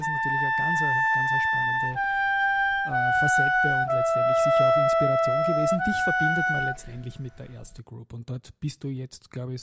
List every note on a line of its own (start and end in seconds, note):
0.00 1.94 A5
1.94 2.90 G5
2.91 3.86 F#5
3.86 5.78 E5
5.78 6.75 F#5